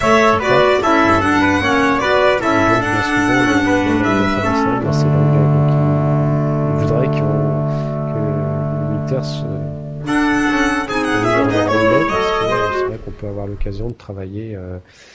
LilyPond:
<<
  \new Staff \with { instrumentName = "violin" } { \time 4/4 \tempo 4 = 149 e''4 d''4 e''4 fis''4~ | fis''4 d''4 e''4 fis''4~ | fis''2 e''4. d''8~ | d''1~ |
d''1~ | d''1~ | d''4 fis''2 gis''8 fis''8 | e''8 dis''8 cis''4 dis''2 | }
  \new Staff \with { instrumentName = "trumpet" } { \time 4/4 cis''4 b'4 a'4. b'8 | cis''4 b'4 a'2~ | a'4 b'2 a'4 | fis'1~ |
fis'1~ | fis'1~ | fis'4 a'2 gis'4~ | gis'4 cis''2 c''4 | }
  \new Staff \with { instrumentName = "clarinet" } { \time 4/4 a'4 fis'4 e'4 d'4 | cis'4 fis'4 e'4 d'4~ | d'2. cis'4 | a1~ |
a1~ | a1~ | a4 d'2 dis'4 | cis'8 dis'8 e'4 a'4 gis'8 fis'8 | }
  \new Staff \with { instrumentName = "double bass" } { \time 4/4 a4 b4 cis'4 d'4 | ais4 b4 cis'4 d'4~ | d'8 cis'8 b8 a8 g4 a4 | d1~ |
d1~ | d1~ | d4 d'4 cis'4 c'4 | cis'8 b8 a8 gis8 fis4 gis4 | }
>>